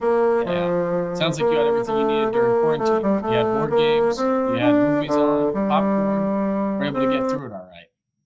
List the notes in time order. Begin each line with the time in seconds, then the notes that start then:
0.00 A#3
0.44 F3
1.38 A#3
1.86 A3
2.32 A#3
2.78 A3
3.02 G3
3.21 A3
3.69 A#3
4.16 C4
4.60 D4
5.06 D3
5.53 G3
6.92 C4